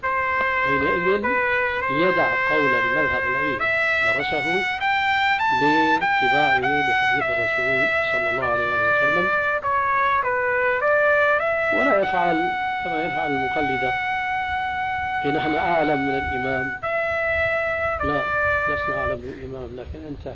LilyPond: \new Staff \with { instrumentName = "trumpet" } { \time 4/4 \tempo 4 = 100 c''2 b'4 c''4~ | c''2 e''4 fis''4 | g''4 a''4 g''4 fis''4 | e''2 d''2 |
cis''4 b'4 d''4 e''4 | fis''1~ | fis''1 | e''2 d''2 | }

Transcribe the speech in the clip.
حينئذ يدع قول المذهب الذي درسه لاتباعه لحديث الرسول صلى الله عليه وآله وسلم. ولا يفعل كما يفعل المقلدة نحن أعلم من الإمام. لا لسنا أعلم من الإمام لكن أنت